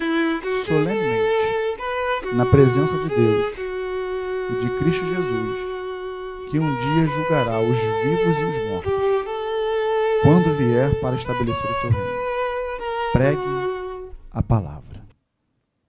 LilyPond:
\new Staff \with { instrumentName = "violin" } { \time 4/4 \tempo 4 = 136 e'4 fis'8 gis'8 a'2 | b'4 fis'2 gis'4 | fis'1~ | fis'2. ais'4 |
b'4 a'2. | g'4 a'2.~ | a'4. b'8 cis''4 b'4~ | b'4 ais'4 fis'2 | }